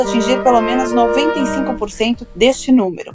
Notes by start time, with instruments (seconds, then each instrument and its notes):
0.00 bassoon G3, clarinet G4, oboe A#4, flute D#5
0.44 bassoon A3, clarinet F4, oboe C5
0.89 bassoon A#3, oboe A#4, flute D5
1.33 bassoon G3, clarinet D#4, flute D#5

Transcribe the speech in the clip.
atingir pelo menos 95% deste número.